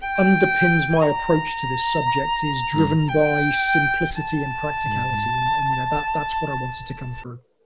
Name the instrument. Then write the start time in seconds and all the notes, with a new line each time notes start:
violin
0.00 G5
1.01 A#5
3.08 G5
4.14 A5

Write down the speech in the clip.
underpins my approach to this subject is driven mm. by simplicity and practicality. Mm-hmm. And, and, you know, that that's what I wanted to come through.